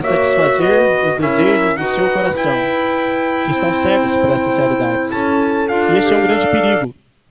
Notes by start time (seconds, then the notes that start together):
0.00 A#3 F#4 C#5 E5
0.57 B3 B4 D#5
1.19 C#4 E4 A#4 E5
1.76 D#4 F#4 B4 F#5
2.34 E4 G5
3.50 C4 C5
5.10 C#4 A4 A5
5.68 D4 F4 F5
6.02 G4
6.27 A4 D5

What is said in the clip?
satisfazer os desejos do seu coração, que estão cegos para essas realidades. E este é um grande perigo.